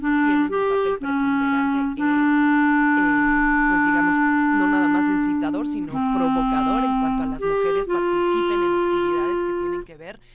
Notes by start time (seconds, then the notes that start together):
0.00 D4
0.49 G4
1.00 C#4
1.95 D4
5.90 C4
7.38 G4
7.86 F4